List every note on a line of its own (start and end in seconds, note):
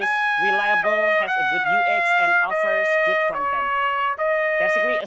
0.00 0.83 G#5
0.83 1.25 D#5
1.27 1.64 F#5
1.64 2.48 F5
2.50 3.33 D#5
3.33 4.16 C#5
4.18 5.01 D#5